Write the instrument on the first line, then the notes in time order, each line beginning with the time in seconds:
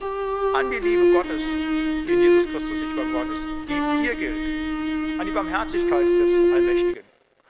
viola
0.00 G4
0.81 F4
1.24 D#4
2.07 F4
2.45 D#4
3.68 D4
4.12 D#4
5.73 F4